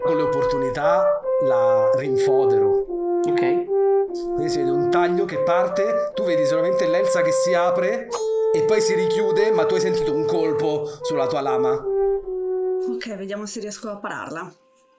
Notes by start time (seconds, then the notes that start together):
0.00 B4
0.81 D5
1.22 C5
2.03 G4
2.88 F4
3.66 G4
4.08 F4
5.31 C5
5.70 D5
6.13 C5
8.08 A#4
8.17 A4
11.00 B4
11.44 A4
11.82 G4
12.23 F#4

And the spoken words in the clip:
Con le opportunità la rinfodero. Ok. Quindi si vede un taglio che parte, tu vedi solamente l'elsa che si apre e poi si richiude, ma tu hai sentito un colpo sulla tua lama. Ok, vediamo se riesco a pararla.